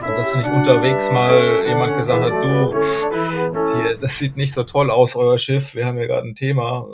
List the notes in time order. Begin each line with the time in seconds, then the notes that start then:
0.00 C#4 E4 A4 E5
0.21 G4
0.42 D4 F#4 F#5
0.82 G3 B4 E5
1.23 A3 C#4 A4
1.64 D3 D4 F#5
1.85 C#4
2.07 E3 B3 G#4 E5
2.26 F#3 A3 F#4 D5
2.49 G#3 B3
2.69 A3 C#4 E4 C#5
2.89 A4
3.00 D4
3.10 E3 E4 B4
3.32 B3 G#4
3.52 A3 C#4 E4 A4